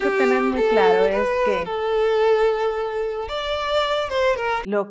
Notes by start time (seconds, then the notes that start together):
0.00 G4
0.56 A4
1.11 B4
1.65 A4
3.28 D5
4.09 C5
4.36 A#4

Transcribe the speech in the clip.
que tener muy claro es que lo